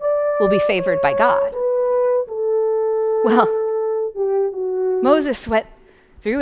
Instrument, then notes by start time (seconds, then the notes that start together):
horn
0.00 D5
0.76 C#5
1.52 B4
2.27 A4
4.15 G4
4.52 F#4